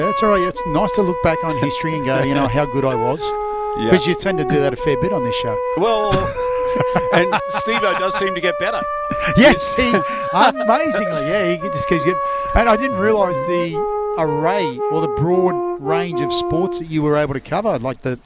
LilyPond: \new Staff \with { instrumentName = "saxophone" } { \time 4/4 \tempo 4 = 114 cis''4 b'2.~ | b'4. a'8 gis'2 | fis'4 b'2 cis''4 | b'2 cis''2 |
d''2 cis''2 | dis''2 cis''2~ | cis''4 c''4 gis'4 ais'4 | gis'4 f'4 g'8 f'4. | }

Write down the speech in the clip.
That's all right. It's nice to look back on history and go, you know, how good I was. Yeah. Because you tend to do that a fair bit on this show. Well, and Steve-O does seem to get better. Yes, he amazingly, yeah, he just keeps getting. And I didn't realise the array or the broad range of sports that you were able to cover, like the